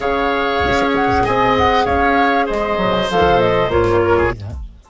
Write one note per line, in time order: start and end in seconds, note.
0.00 0.61 C#3
0.00 3.09 G#4
0.00 1.22 C#5
0.00 0.91 F5
0.64 1.25 C#4
0.95 1.25 F#5
1.24 1.86 C4
1.24 1.85 D#5
1.24 1.56 G#5
1.57 1.85 F#5
1.85 2.48 C#4
1.85 2.46 C#5
1.85 2.47 F5
2.46 2.77 G#3
2.46 4.00 C5
2.46 3.10 D#5
2.77 3.08 F#3
3.10 3.68 F3
3.10 3.70 A4
3.10 3.39 F5
3.39 3.70 D#5
3.68 4.30 A#3
3.68 4.32 F4
3.68 4.33 C#5
4.04 4.17 A#4
4.17 4.32 G#4